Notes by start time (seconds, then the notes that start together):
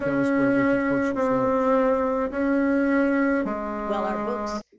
0.00 C#4
1.14 C4
2.30 C#4
3.45 G#3